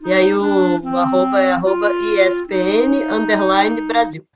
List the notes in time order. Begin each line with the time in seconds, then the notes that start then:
0.00 D#4
0.38 D4
0.80 C4
1.62 F4
2.48 D#4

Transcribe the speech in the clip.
E aí o, o arroba é arroba ESPN underline Brasil.